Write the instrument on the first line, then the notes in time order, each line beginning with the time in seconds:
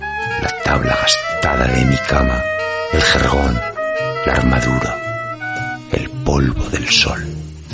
trumpet
0.00 G#5
0.41 F#5
0.59 E5
0.82 D#5
1.22 E5
1.66 F#5
1.86 E5
2.07 D#5
2.88 E5
3.31 F#5
3.53 E5
3.75 D#5
4.14 E5
5.39 F#5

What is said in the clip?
la tabla gastada de mi cama, el jergón, la armadura, el polvo del sol.